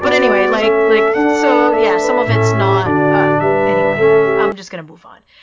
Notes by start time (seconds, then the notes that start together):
0.00 B3 F#4 D5
0.59 A3 C#4 A4 E5
1.14 D4 F#5
1.71 A3 E5
2.00 B4
2.26 A2 C#4 A4
2.56 G4
2.82 D3 D4 F#4 D5
3.40 G3 B4 E5
3.97 A3 C#4 A4
4.24 G4